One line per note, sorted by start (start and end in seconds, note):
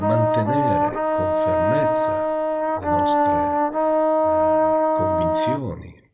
0.00 0.45 D#4
0.45 0.92 D4
0.94 2.81 D#4
2.81 3.72 D4
3.72 5.59 D#4